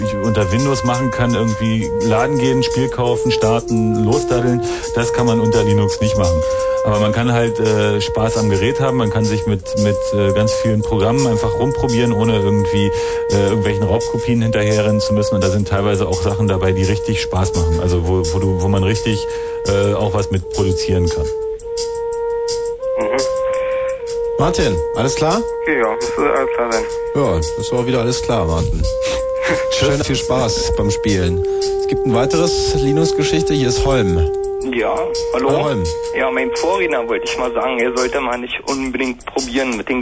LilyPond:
\new Staff \with { instrumentName = "horn" } { \time 4/4 \tempo 4 = 50 c''4. ais'4 a'8 f'4 | ais'4 c''4 ais'2 | c''4 ais'2. | c''4 ais'4. a'8 ais'4~ |
ais'4 a'4 ais'4 c''4 | ais'1 | c''4 ais'4 g'2~ | g'4 ais'2. | }